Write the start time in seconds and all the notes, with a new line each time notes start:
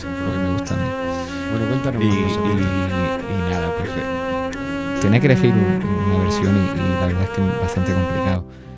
0.02 C#4
0.66 C4
1.27 C#4
1.95 G#3
2.58 C#4
2.90 C4
3.20 A#3
3.87 C4
4.53 C#4
5.16 F#3
5.82 G#3
6.45 C#4
6.77 C4
7.11 A#3
7.75 C4